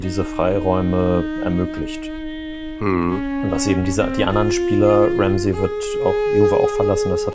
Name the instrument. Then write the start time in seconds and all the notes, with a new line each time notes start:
viola
0.03 D#4
3.08 C#4
3.98 C4
4.31 F4
5.53 G#4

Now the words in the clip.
diese Freiräume ermöglicht? Hm. Und was eben diese, die anderen Spieler, Ramsey wird auch Juve auch verlassen, das hat